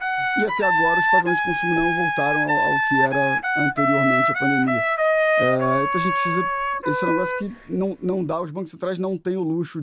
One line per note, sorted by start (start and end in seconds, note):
0.00 0.46 F#5
0.48 0.62 B5
0.62 1.23 A5
1.25 2.47 G#5
2.47 3.09 A5
3.10 3.41 G#5
3.42 3.73 F#5
3.76 4.34 E5
4.34 4.65 F#5
4.66 4.97 E5
4.97 5.59 D#5
5.60 6.83 C#5
6.83 7.45 B4